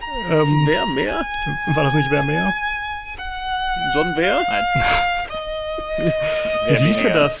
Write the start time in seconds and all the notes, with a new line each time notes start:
0.00 A#5
1.06 G#5
3.18 F#5
4.22 F5
5.29 D#5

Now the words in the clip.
Ähm, Wer? Mehr? war das nicht Wer Meer? John Wer? Nein. Wie Wer hieß denn das?